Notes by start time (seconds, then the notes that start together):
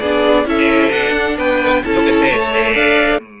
0.00 B3 D4 G#4 D5
0.44 C#4 E4 A4 E5
0.91 D4 F#5
1.37 B3 B4 G5
1.84 C#4 E4 A4 A5
2.29 A3 A4 C#5
2.73 D4 D5 F5